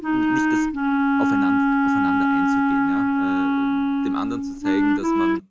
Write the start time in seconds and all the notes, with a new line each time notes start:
0.00 D#4
0.71 C#4
4.61 D4
4.99 E4